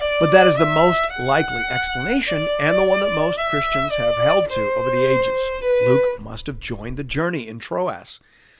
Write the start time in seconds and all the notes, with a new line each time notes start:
0.00 D5
0.56 E5
1.10 F#5
2.26 D5
3.37 E5
3.89 D5
4.49 C5
5.61 B4